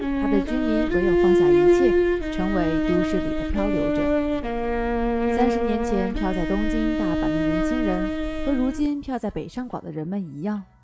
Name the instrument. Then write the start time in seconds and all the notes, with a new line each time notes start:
viola
0.00 C#4
0.46 D#4
0.90 F4
2.21 D#4
3.54 D4
4.42 A#3
6.14 D#4